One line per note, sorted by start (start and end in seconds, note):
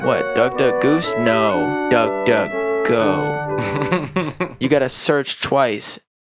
0.00 0.50 A#3
0.00 1.01 F#4
0.00 0.50 C#5
0.00 0.50 F#5
0.50 1.02 B3
0.50 1.00 B4
0.50 1.02 D5
1.02 1.50 C#4
1.02 1.50 E4
1.02 1.28 A4
1.02 1.49 E5
1.29 1.52 G4
1.49 2.49 D4
1.49 1.99 D4
1.49 2.00 F#4
1.49 1.99 F#5
1.99 2.49 G3
1.99 2.50 B4
1.99 2.98 E5
2.49 2.98 A3
2.49 2.97 C#4
2.49 3.45 A4
2.97 3.48 D3
2.97 3.96 D4
2.97 3.48 F#5
3.45 3.99 G3
3.45 3.95 G4
3.45 3.98 B4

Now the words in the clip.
What? Duck, Duck, Goose? No, Duck, Duck, Go. You gotta search twice,